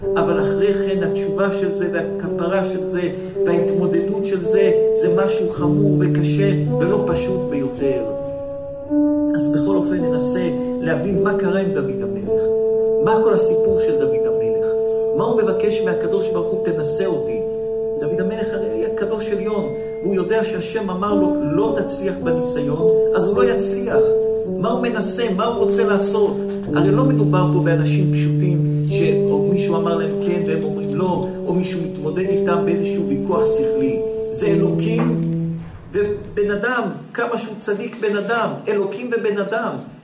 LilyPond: \new Staff \with { instrumentName = "tuba" } { \time 4/4 \tempo 4 = 54 g2 fis4 g4 | a4 d4 b4 cis'4 | d'4 b4 g4 a4~ | a1~ |
a2. d'8 cis'8 | b8 a8 g8 a8 fis4 g4 | d2 g2 | fis4 g4 a4 e4 | }